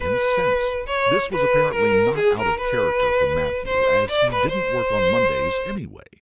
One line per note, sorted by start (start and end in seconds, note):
0.00 0.86 B4
0.86 1.29 C#5
1.32 1.71 B4
1.71 2.14 A#4
2.15 2.37 G#4
2.37 2.57 A#4
2.57 3.64 B4
3.65 4.08 C5
4.08 4.30 D5
4.31 4.48 B4
4.48 5.76 C5